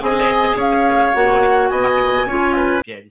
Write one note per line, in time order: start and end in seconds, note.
0.00 0.54 C4
0.00 1.13 G#4
0.00 0.56 D#5
0.00 0.58 G#5
0.54 1.11 C#4
0.54 1.70 C#5
0.54 1.14 F5
1.13 1.70 A#3
1.13 2.27 F#4
1.13 1.68 F#5
1.68 2.25 B3
1.68 2.26 D#5
1.68 2.81 G#5
2.25 2.82 C#4
2.25 2.82 F4
2.25 2.55 C#5
2.56 2.82 B4